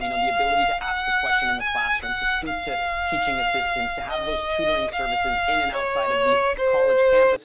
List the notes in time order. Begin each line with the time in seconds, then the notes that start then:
0.00 F5
0.80 F#5
1.60 G#5
2.02 F#5
2.46 F5
4.09 D#5
4.92 F5
5.73 C#5
6.57 C5